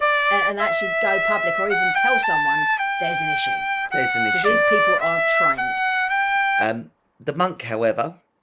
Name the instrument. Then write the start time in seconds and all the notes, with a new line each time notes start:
trumpet
0.00 D5
0.58 E5
1.70 F#5
1.95 G5
2.23 A5
2.78 G5
3.90 F#5
4.44 D5
5.00 E5
5.57 F#5
6.09 G5